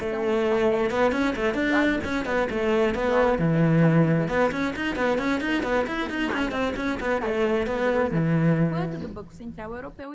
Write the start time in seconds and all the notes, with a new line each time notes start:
0.00 A3
0.90 B3
1.12 C#4
1.36 A3
1.54 D4
2.04 C#4
2.25 B3
2.50 A3
2.94 B3
3.38 E3
4.28 B3
4.51 C#4
4.76 D#4
4.96 B3
5.18 C#4
5.40 D#4
5.63 B3
5.87 E4
6.09 D#4
6.32 C#4
6.51 C4
6.76 C#4
7.00 B3
7.21 A3
7.66 B3
8.11 E3